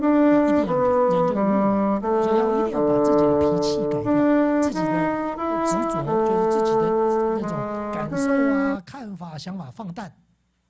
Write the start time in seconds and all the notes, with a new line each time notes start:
0.00 D4
0.66 B3
1.33 G3
2.01 A3
2.72 D3
4.03 D4
4.74 D#4
5.37 E4
6.06 A3
7.40 G#3
8.10 C#4